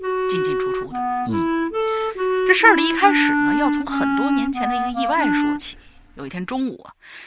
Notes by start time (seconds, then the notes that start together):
0.00 F#4
0.89 B3
1.29 E4
1.70 A4
2.15 F#4
2.59 E4
3.00 D4
3.86 C#4
4.51 B3
4.92 A#3
5.16 D4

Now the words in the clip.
进进出出的。嗯这事儿的一开始呢，要从很多年前的一个意外说起。有一天中午啊，